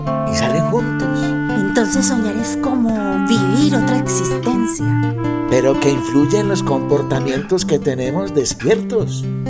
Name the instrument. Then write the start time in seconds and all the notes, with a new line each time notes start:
clarinet
0.04 A3
0.73 D4
2.94 C#4
3.67 D4
4.03 F#4
4.40 E4
4.76 D4
5.14 E4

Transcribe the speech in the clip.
y salen juntos. Entonces soñar es como vivir otra existencia. Pero que influye en los comportamientos que tenemos despiertos.